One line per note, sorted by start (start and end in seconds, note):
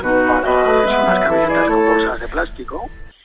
0.00 0.42 B2
0.00 0.41 D#4
0.00 0.45 F#4
0.00 0.43 B4
0.41 0.64 B3
0.41 0.83 F#4
0.41 1.29 B4
0.41 0.86 D#5
0.64 0.85 A3
0.85 1.06 G#3
0.85 1.27 B3
0.85 1.49 E5
1.06 1.26 F#3
1.26 1.66 E3
1.26 2.11 E4
1.26 1.47 A4
1.47 1.69 G#4
1.47 1.68 D5
1.66 2.09 A3
1.66 2.11 A4
1.66 2.11 C#5